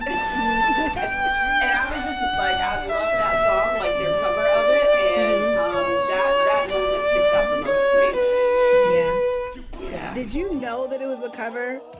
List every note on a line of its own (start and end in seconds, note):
0.00 0.95 A5
0.96 1.91 G5
1.94 2.88 F#5
2.88 3.83 E5
3.83 5.72 D5
5.72 6.68 C#5
6.69 7.64 D5
7.65 8.13 C#5
8.13 9.56 B4